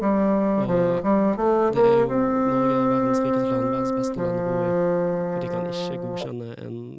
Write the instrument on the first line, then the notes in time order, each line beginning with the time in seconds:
bassoon
0.00 G3
0.67 F3
1.02 G3
1.36 A3
1.74 A#3
2.07 C4
4.16 F3